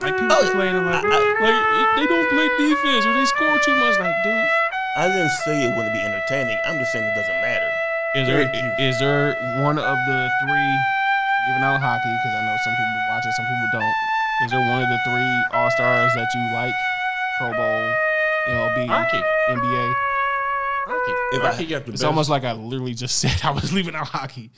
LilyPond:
\new Staff \with { instrumentName = "trumpet" } { \time 4/4 \tempo 4 = 89 fis'4. gis'8 a'4 b'4 | cis''4 d''4 e''4 fis''4 | e''1~ | e''2~ e''8 fis''4 g''8~ |
g''4. fis''2~ fis''8~ | fis''8 a''4 g''8 fis''4 e''4 | fis''2 dis''2 | e''8 dis''8 cis''2 b'4 | }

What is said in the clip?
Like people Oh, complaining like, I- I- like it- they don't play defense or they score too much. Like, dude, I didn't say it wouldn't be entertaining. I'm just saying it doesn't matter. is there Thank you. is there one of the three leaving out hockey? Because I know some people watch it, some people don't. Is there one of the three All Stars that you like? Pro Bowl, MLB, Hockey. NBA. Hockey. If Hockey I- got the It's best. almost like I literally just said I was leaving out hockey.